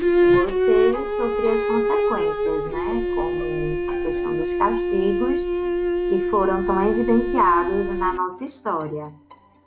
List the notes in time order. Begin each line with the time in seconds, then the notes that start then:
0.00 F4
0.49 F#4
0.93 G#4
2.71 F4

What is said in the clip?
você sofria as consequências, né? Como a questão dos castigos que foram tão evidenciados na nossa história.